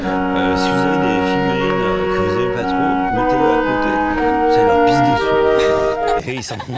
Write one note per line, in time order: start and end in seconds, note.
0.00 3.12 F#3
0.00 1.55 C#4
0.00 3.12 A#4
0.00 1.57 F#5
1.57 2.58 F#4
1.57 2.57 C#5
2.57 3.10 C#4
2.57 3.61 F#5
3.12 3.37 B3
3.12 4.67 D#4
3.12 4.15 B4
3.37 3.63 A#3
3.64 4.16 G#3
3.64 4.15 G#5
4.15 5.20 A#3
4.15 6.20 A#4
4.15 4.67 F#5
4.67 5.17 D4
4.67 5.18 F5
5.17 6.20 D#3
5.17 5.94 G4
5.17 5.95 D#5
5.95 6.20 G#4
5.95 6.20 F5